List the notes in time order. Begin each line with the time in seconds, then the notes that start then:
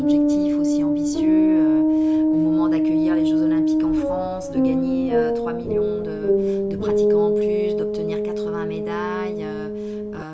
0.00 D4
1.14 D#4
3.97 C#4
4.53 C4
5.08 A#3
5.67 G#3
6.22 G3
6.80 G#3